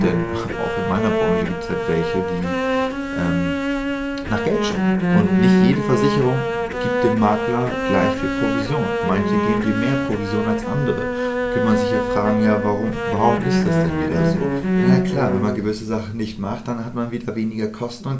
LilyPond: \new Staff \with { instrumentName = "cello" } { \time 4/4 \tempo 4 = 123 ais,4 ais4 a4 ais4~ | ais4 c'4 cis'2~ | cis'8. ais8 gis8 fis8 f8 fis4 gis16~ | gis8. ais4 b4 ais4 c'16~ |
c'8. cis'4 ais4 gis4 cis'16~ | cis'8. ais4 b2~ b16~ | b2~ b8 ais8 gis8 fis8 | e8 dis8 e8 cis8 fis4 b,4 | }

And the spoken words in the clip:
Denn auch in meiner Branche gibt es halt welche, die ähm, nach Geld schauen. Und mhm. nicht jede Versicherung gibt dem Makler gleich viel Provision. Manche mhm. geben dir mehr Provision als andere. Da könnte man sich ja fragen, ja, warum, warum ist das denn wieder so? Mhm. Na klar, wenn man gewisse Sachen nicht macht, dann hat man wieder weniger Kosten und